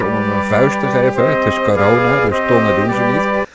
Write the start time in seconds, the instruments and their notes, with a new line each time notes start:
0.00 bassoon G3, cello G4, saxophone B4, trumpet D5
1.14 bassoon C4, saxophone C5, trumpet D#5
1.72 bassoon B3, cello G#4, saxophone D5, trumpet F5
2.29 bassoon C4, cello G4, saxophone C5, trumpet D#5
2.88 bassoon G3, saxophone B4, trumpet D5